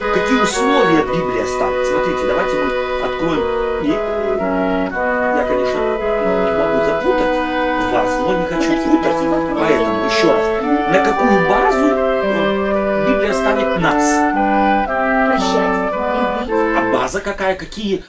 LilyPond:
<<
  \new Staff \with { instrumentName = "flute" } { \time 4/4 \tempo 4 = 113 dis''4 fis''4 dis''2~ | dis''2.~ dis''16 e''8.~ | e''4~ e''16 dis''2 e''8.~ | e''4~ e''16 fis''2~ fis''8. |
gis''2 e''2 | fis''4 g''8 fis''8 e''4 d''4~ | d''4 e''4 fis''4 g''4 | e''4 d''2 c''4 | }
  \new Staff \with { instrumentName = "oboe" } { \time 4/4 b'4 cis''4 b'2~ | b'1~ | b'16 ais'4 fis'4 b'4.~ b'16~ | b'1~ |
b'2 cis''2 | d''2~ d''8 c''4. | b'4 c''8 b'8 a'4 b'4 | g'4 a'4 b'4 a'4 | }
  \new Staff \with { instrumentName = "clarinet" } { \time 4/4 gis'4 fis'2.~ | fis'2.~ fis'16 gis'8.~ | gis'16 cis'4 b4 fis'4 gis'8.~ | gis'4~ gis'16 dis'2~ dis'8. |
e'2. a'4~ | a'4 g'2.~ | g'2 d'2 | c'2 b4 e'4 | }
  \new Staff \with { instrumentName = "bassoon" } { \time 4/4 gis4 ais4 b2~ | b2~ b16 ais4 gis8.~ | gis16 fis4 b4. a8 gis8 fis16~ | fis16 e4 b2~ b8. |
e'4 e4 a2 | d'8 cis'8 b4 c'4 g4~ | g4 c'4 d'4 g4 | c'4 fis4 gis4 a4 | }
>>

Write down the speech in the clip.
какие условия Библия ставит? Смотрите, давайте мы откроем. И, э, я, конечно, могу запутать вас, но не хочу Подожди, путать. подожди, вопрос Поэтому еще раз. Мгм. На какую базу э, Библия ставит нас? Прощать, любить. А база какая? Какие